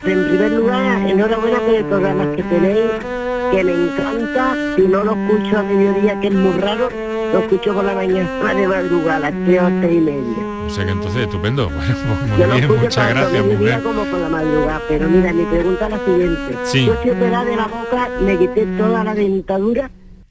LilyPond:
\new Staff \with { instrumentName = "cello" } { \time 4/4 \tempo 4 = 100 d'4 g4 a4 d4 | g8 a8 b4 cis'4 d'4 | g2~ g8 c'8 ais8 a8~ | a8 ais4 c'4 cis'4 fis8~ |
fis8 gis2. cis'8~ | cis'8 c'8 ais8 c'4 cis'4. | b8 ais8 fis8 gis8 ais8 b8 cis'8 b8 | ais8 fis8 gis8 ais8 b4 fis4 | }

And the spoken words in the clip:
En primer lugar, enhorabuena por el programa que tenéis que me encanta, si no lo escucho a mediodía, que es muy raro, lo escucho por la mañana de madrugada, a las tres o tres y media. O sea que entonces estupendo. Bueno, pues muy bien, muchas gracias. Mediodía como por la madrugada, pero mira, mi pregunta es la siguiente. Yo estoy operada de la boca, me quité toda la dentadura